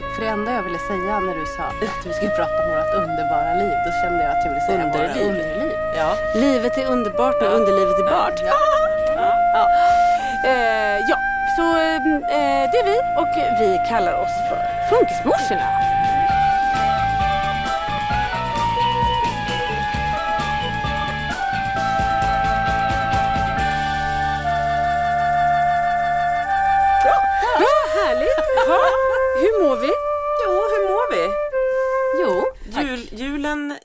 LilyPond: \new Staff \with { instrumentName = "flute" } { \time 4/4 \tempo 4 = 59 cis''2 dis''4 f''4~ | f''4 dis''2 d''4 | dis''4 f''4 g''2 | f''2. g''4~ |
g''4. gis''8 ais''4 gis''4~ | gis''4 g''2. | f''2 g''4 dis''4 | c''4 d''2 c''4 | }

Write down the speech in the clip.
För det enda jag ville säga när du sa att vi skulle prata om vårt underbara liv, då kände jag att jag ville säga Underliv. våra underliv. Ja. Livet är underbart när underlivet är bart. Ja. Ja. Eh, ja, så eh, det är vi och vi kallar oss för Funkismorsorna. Härligt. Ja, hur mår vi? Jo, hur mår vi? Jo, tack. Jul, julen,